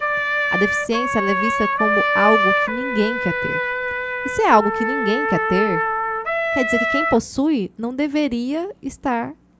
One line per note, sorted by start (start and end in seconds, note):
0.00 0.88 D5
0.92 1.77 C#5
1.77 2.67 D5
2.67 4.46 B4
4.50 6.24 A4
6.24 7.14 E5